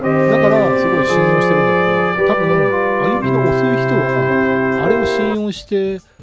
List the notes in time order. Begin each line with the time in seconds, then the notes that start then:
0.00 C4 G4 C5 D#5
0.54 D5
1.07 F3 G#4
2.16 G3 G4 B4
2.70 F4
3.22 C3 E4 G4 C5
4.27 C4
4.83 A#3